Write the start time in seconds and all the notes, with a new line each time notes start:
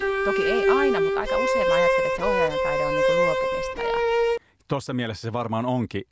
0.00 G4
1.25 C5
2.20 B4
2.50 C5
3.76 A#4